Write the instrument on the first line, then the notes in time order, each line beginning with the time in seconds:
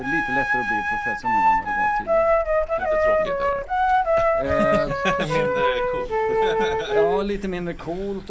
flute
0.00 G#5
1.23 A5
1.64 G#5
2.06 E5
2.45 D#5
2.68 E5
2.78 F#5
2.84 D#5
3.25 C#5
3.67 F#5
4.04 E5
4.46 D#5
4.87 C#5
5.28 B4
6.08 A4
6.86 G#4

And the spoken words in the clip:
är lite lättare att bli professor nu än vad det var tidigare. Känns det tråkigt eller? Eh, Mindre coolt. Ja, lite mindre coolt